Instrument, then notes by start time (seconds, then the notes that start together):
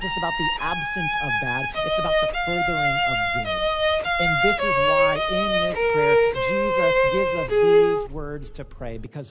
violin
0.00 A#5
0.58 G#5
1.74 D#5
2.33 F5
3.44 D#5
4.04 F5
4.58 C#5
5.15 D#5
5.75 A#4
6.34 C5
7.49 G#4